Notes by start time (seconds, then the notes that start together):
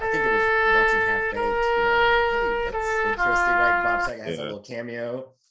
0.00 A4
1.34 A#4
2.72 A4
3.16 F4